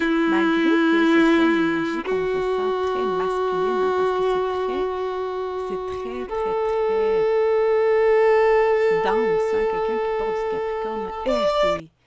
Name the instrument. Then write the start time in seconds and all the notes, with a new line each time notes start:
violin
0.00 E4
2.05 F#4
6.28 A4
11.27 D5